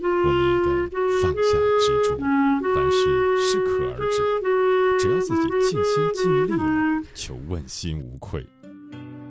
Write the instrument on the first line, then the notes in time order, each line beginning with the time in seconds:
clarinet
0.00 F4
0.91 F#4
1.33 G#4
2.17 C#4
2.60 F#4
3.97 G#4
4.41 F#4
5.26 E4
5.48 F#4
5.72 G#4
6.14 F#4
6.48 E4
6.56 D#4